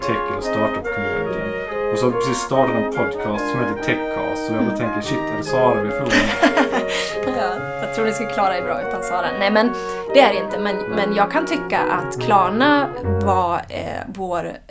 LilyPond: <<
  \new Staff \with { instrumentName = "trumpet" } { \time 4/4 \tempo 4 = 143 cis''4 dis''4 f''4 dis''4~ | dis''4 cis''4 dis''4 f''8 fis''8 | gis''4 g''2~ g''8 gis''8 | ais''4 gis''4 f''8 dis''8 f''4 |
dis''2 f''2~ | f''4 fis''8 f''8 dis''4 cis''4 | dis''8 cis''8 b'2 ais'4 | b'8 ais'8 gis'2 fis'4 | }
  \new Staff \with { instrumentName = "horn" } { \time 4/4 gis'2 cis''2 | c''4 ais'4 gis'2 | ais'2. dis''4~ | dis''4 c''4 cis''2~ |
cis''4 c''4 cis''2~ | cis''2~ cis''8 b'8 ais'4~ | ais'4 gis'2 fis'4~ | fis'2~ fis'8 f'8 cis'4 | }
  \new Staff \with { instrumentName = "trombone" } { \time 4/4 f'4 dis'4 ais'2 | gis'4 f'4 dis'4 cis'8 dis'8 | f'4 dis'2~ dis'8 f'8 | g'4 gis'2 ais'4~ |
ais'4 gis'2.~ | gis'4 fis'2. | dis'2 cis'2 | b8 cis'8 dis'4 cis'8. b16 ais4 | }
  \new Staff \with { instrumentName = "tuba" } { \time 4/4 cis'4 c'4 ais8 gis8 fis4 | gis4 ais4 c'4 cis'4 | d'4 dis'2. | dis4 gis4 cis'8 c'8 ais8 gis8 |
fis4 gis4 cis2 | cis'8 b8 ais4 b4 fis4 | g4 gis8 fis8 f4 fis8 f8 | dis8 cis8 b,4 cis4 fis,4 | }
>>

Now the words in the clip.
tech eller startup-communityn. Och så har du precis startat en podcast som heter Techcast. Och jag bara Mm. tänker, shit, är det Sara vi förlorar? Ja, jag tror ni ska klara er bra utan Sara. Nej men det är det inte. Men, men jag kan tycka att Klarna var eh, vår,